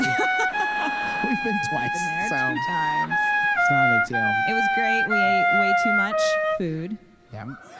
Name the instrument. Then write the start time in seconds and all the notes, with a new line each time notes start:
trumpet
0.00 F#5
0.52 G#5
2.55 A#5
3.09 G#5
3.56 F5
4.12 G5
5.09 F5
6.10 D#5